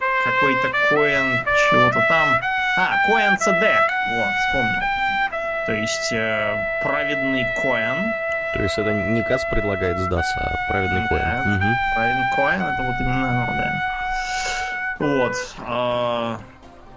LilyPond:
\new Staff \with { instrumentName = "trumpet" } { \time 4/4 \tempo 4 = 124 c''4. d''8 e''4 d''4 | e''4 fis''4 g''4 e''4 | fis''2 g''4 e''4~ | e''1~ |
e''1~ | e''4 fis''2. | g''2 fis''2~ | fis''2. b'4 | }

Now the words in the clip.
какой-то Коэн чего-то там. А, Коэн Цедек. Вот, вспомнил. То есть э, праведный Коэн. То есть это не Кац предлагает сдаться, а праведный да, Коэн. Угу. Праведный Коэн это вот именно оно, да. Вот. Э,